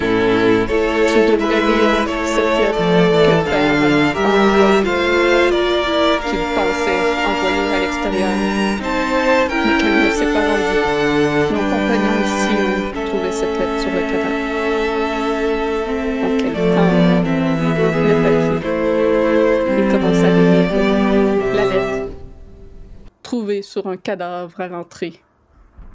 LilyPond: <<
  \new Staff \with { instrumentName = "violin" } { \time 4/4 \tempo 4 = 87 a'4 cis''4 e''4 cis''4 | d''4 f''4 e''4 f''4 | d''4 f''2~ f''8. ais''16~ | ais''8. a''4 g''4 fis''4~ fis''16~ |
fis''8. g''2 e''4~ e''16~ | e''1 | d''4 e''2 c''4~ | c''4 d''2 e''4 | }
  \new Staff \with { instrumentName = "violin" } { \time 4/4 e'4 a'4 b'4 a'4~ | a'2 ais'4 c''4 | ais'1~ | ais'8. c''4 ais'8 a'4.~ a'16~ |
a'8. b'2 a'4~ a'16~ | a'1~ | a'4. gis'16 fis'16 gis'4 e'4~ | e'4 a'4 g'2 | }
  \new Staff \with { instrumentName = "viola" } { \time 4/4 cis'4 e'2. | a4 d'4 g'4 f'4~ | f'8 e'8 d'2.~ | d'8. dis'4 e'4 d'4~ d'16~ |
d'2~ d'8. cis'4~ cis'16~ | cis'2. c'4 | a8 b8 c'8 b16 a16 b4 a4~ | a8 c'4. b4 g4 | }
  \new Staff \with { instrumentName = "cello" } { \time 4/4 a,4 a4 gis4 a4 | f8 e8 d4 g4 a4 | ais2.~ ais8. g16~ | g8. c'4 cis'4 d'4 d16~ |
d8. g2 a4~ a16~ | a1 | f4 e2 a4~ | a8 g8 f4 g4 c4 | }
>>